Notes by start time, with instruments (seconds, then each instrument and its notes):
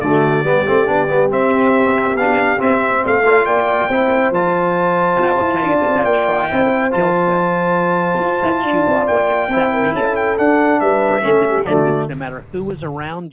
0.00 tuba D3, trombone A3, horn F#4, trumpet D5
0.43 tuba G3, trombone B3, horn G4
0.67 tuba A3, trombone C4
0.86 tuba B3, trombone D4
1.08 tuba G3, trombone B3
1.29 trombone C4, tuba C4, trumpet E5
2.14 tuba B3, trombone D4, trumpet F5
2.58 trombone C4, tuba C4, trumpet E5
3.05 tuba A3, horn A4, trumpet F5
3.24 trombone F4
3.45 tuba A#3, horn D5, trumpet G5
3.88 tuba C4, trombone E4, horn C5
4.30 tuba F3, trombone F4, trumpet A5
5.18 tuba F4
5.40 tuba E4
5.61 tuba D4, horn D5
5.87 tuba C4
6.04 tuba A#3, trumpet G5
6.49 tuba C4, trombone E4, horn C5
6.91 tuba F3, trombone F4, trumpet A5
8.19 tuba F4
8.42 tuba E4
8.63 tuba D4, horn D5
8.86 tuba C4
9.07 tuba A#3, trumpet G5
9.47 tuba C4, trombone E4
9.54 horn C5
9.73 horn A#4
9.93 tuba C#4, horn A4, trumpet A5
10.15 trumpet G5
10.37 trombone D4, tuba D4, trumpet F#5
10.80 tuba G3, horn B4, trumpet E5
11.21 tuba A3, trombone C#4, horn A4
11.48 horn G4
11.65 tuba D3, trombone A3, horn F#4, trumpet D5